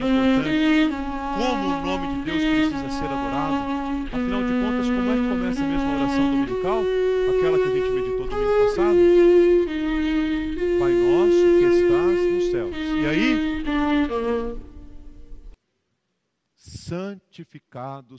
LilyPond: \new Staff \with { instrumentName = "viola" } { \time 4/4 \tempo 4 = 132 c'4 dis'4 cis'2~ | cis'4 dis'4 cis'2~ | cis'4 b2.~ | b16 cis'2 fis'4.~ fis'16~ |
fis'2~ fis'16 gis'4 f'8.~ | f'4~ f'16 dis'2 f'8.~ | f'1 | dis'2 d'4 ais4 | }